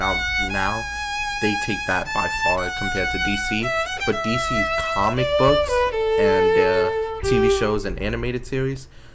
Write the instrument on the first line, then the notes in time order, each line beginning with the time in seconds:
violin
0.00 F#5
0.49 G#5
2.05 A5
2.57 F#5
3.62 E5
3.86 F#5
3.99 G5
4.11 E5
5.17 D5
5.68 B4
5.91 A4
7.22 G4